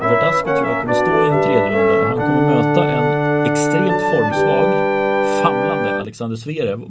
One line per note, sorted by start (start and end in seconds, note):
0.00 0.43 C#4
0.00 0.43 E4
0.00 0.22 A#4
0.00 0.43 E5
0.23 0.45 B4
0.43 0.87 A#3
0.43 0.86 C#4
0.43 0.65 C#5
0.43 0.63 F#5
0.63 0.86 A#4
0.63 0.85 E5
0.86 1.09 B3
0.86 1.72 D4
0.86 1.29 F#4
0.86 1.30 D5
1.10 1.32 A3
1.30 1.71 G3
1.30 1.73 B4
1.30 2.17 E5
1.71 2.14 A3
1.71 2.15 C#4
1.71 4.32 A4
2.16 3.89 D3
2.16 6.05 D4
2.16 3.88 F#5
3.88 4.32 F#3
3.88 4.31 A5
4.31 6.05 G3
4.31 6.05 B4
4.31 6.04 G5